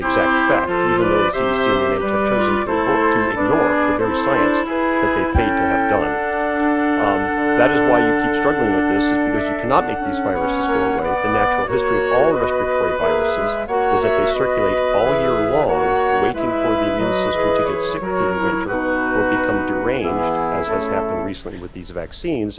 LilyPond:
<<
  \new Staff \with { instrumentName = "flute" } { \time 4/4 \tempo 4 = 90 c''4. d''8 e''4 d''4 | c''4 d''4 c''4 b'4 | g''4 fis''2.~ | fis''2 e''8 fis''4.~ |
fis''4. cis''4 dis''4 e''8~ | e''8 fis''8 e''8 dis''4 e''4 fis''8~ | fis''8 e''4 dis''4 cis''4. | b'2 gis'4 a'4 | }
  \new Staff \with { instrumentName = "oboe" } { \time 4/4 g'4 a'8 b'8 c''4 b'4 | a'4~ a'16 gis'8. a'4 gis'4 | a'1~ | a'2.~ a'8 cis''8~ |
cis''8 d''4 cis''4 b'4.~ | b'8 cis''4 b'2 cis''8~ | cis''8 b'2~ b'8 ais'4 | fis'2 e'2 | }
  \new Staff \with { instrumentName = "clarinet" } { \time 4/4 e'4 f'4 g'4. f'8 | e'4 d'4 e'2~ | e'4 d'2.~ | d'2.~ d'8 cis'8~ |
cis'8 b4 fis'2 gis'8~ | gis'8 fis'2 gis'4 fis'8~ | fis'8 e'4 fis'8 gis'4 fis'8 e'8 | dis'2 b4 a4 | }
  \new Staff \with { instrumentName = "bassoon" } { \time 4/4 c'4 f4 c4 g4 | a4 b4 c'8 d'8 e'4 | cis'4 d'2 d4~ | d4 d'2 cis'8 b8 |
ais8 b4 ais4 b4 ais8 | gis8 ais4 b4 e4 ais8~ | ais8 gis4 fis8 e4 fis4 | b,2 e4 cis4 | }
>>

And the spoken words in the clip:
exact fact, even though the CDC and the NIH have chosen to, to ignore the very science that they paid to have done. Um, that is why you keep struggling with this, is because you cannot make these viruses go away. The natural history of all respiratory viruses is that they circulate all year long, waiting for the immune system to get sick through the winter or become deranged, as has happened recently with these vaccines,